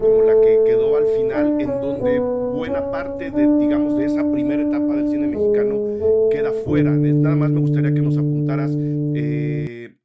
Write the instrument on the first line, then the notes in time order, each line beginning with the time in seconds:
tuba
0.00 A3
1.33 D4
1.65 C#4
2.00 B3
2.67 C#4
3.32 D4
5.33 G#3
6.00 A3
6.67 D3